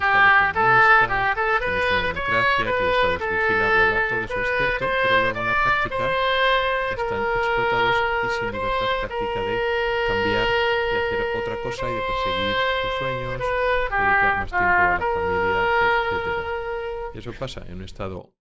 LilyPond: \new Staff \with { instrumentName = "oboe" } { \time 4/4 \tempo 4 = 112 g'4 a'4 g'8 a'8 b'4 | cis''4 b'4 a'2 | b'4 c''4 d''4 c''4~ | c''4 ais'2. |
c''4 ais'2.~ | ais'2 c''2~ | c''4 b'4 g'4 f'4 | ais'1 | }